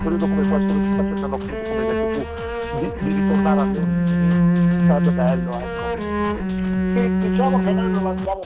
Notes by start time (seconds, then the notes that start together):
0.00 G3
1.50 A3
2.21 A#3
3.00 G3
3.75 F3
5.60 A#3
5.97 G#3
6.40 F#3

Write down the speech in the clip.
periodo come questo dove si sta cercando appunto, come hai detto tu, di, di ritornare alle origini, sarebbe bello, ecco. Sì, diciamo che noi lo lanciamo